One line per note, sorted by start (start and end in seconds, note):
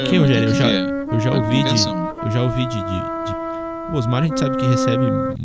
0.00 1.06 C#4
1.06 2.13 D#4
2.16 4.28 E4
4.28 5.35 C4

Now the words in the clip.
porque, Rogério, eu já, eu já ouvi de, eu já ouvi de, de, de... O Osmar a gente sabe que recebe